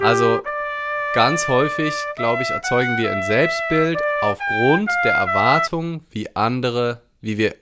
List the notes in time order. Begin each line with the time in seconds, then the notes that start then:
0.00 G4
0.44 D5
2.17 E5
2.63 F#5
3.03 E5
3.93 D5
4.38 G5
4.85 F5
5.25 E5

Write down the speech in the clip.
also ganz häufig, glaube ich, erzeugen wir ein Selbstbild aufgrund der Erwartung, wie andere wie wir